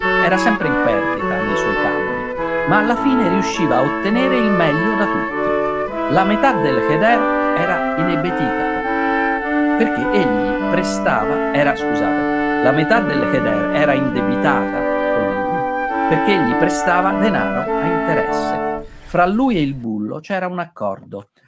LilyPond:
<<
  \new Staff \with { instrumentName = "flute" } { \time 4/4 \tempo 4 = 102 cis''4 d''4 cis''4 b'4~ | b'4 a'4 cis''4 d''4 | cis''4 d''4 e''4 c''4 | d''4 e''4 fis''4 g''4 |
fis''2 e''2 | fis''2 d''2 | b'4 d''4 g''2 | fis''4 e''2 fis''4 | }
  \new Staff \with { instrumentName = "oboe" } { \time 4/4 a'8 gis'8 fis'8 gis'8 a'2 | gis'4 e'4 a'2~ | a'2 b'4 a'4 | g'2 a'2~ |
a'4 b'2 a'4~ | a'1 | g'2. a'4~ | a'4 b'4 a'2 | }
  \new Staff \with { instrumentName = "clarinet" } { \time 4/4 fis'8 e'8 d'8 e'8 fis'2 | e'8 d'8 cis'4 e'4 fis'4 | e'4 fis'4 e'2 | d'4 c'8 d'8 dis'4 e'4 |
d'2. cis'4 | d'1~ | d'2. e'4~ | e'8 d'4 cis'16 b16 cis'4 a4 | }
  \new Staff \with { instrumentName = "bassoon" } { \time 4/4 fis4 b4 fis8 e8 d8 b,8 | e4 a,4 a4 fis8 gis8 | a4 d4 gis4 a4 | b4 c'2 cis'4 |
d'4 b4 g4 a4 | d2 fis2 | g4 b2 cis'4 | d'4 g4 a4 d4 | }
>>